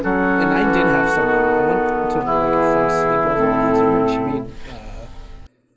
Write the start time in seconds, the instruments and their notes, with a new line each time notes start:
0.00 bassoon F#3, clarinet C#4, oboe F#4, flute A4
0.61 bassoon E3
1.13 bassoon D#3, clarinet B3
2.25 bassoon E3, oboe E4, flute G#4
3.32 bassoon A2, clarinet C4, flute A4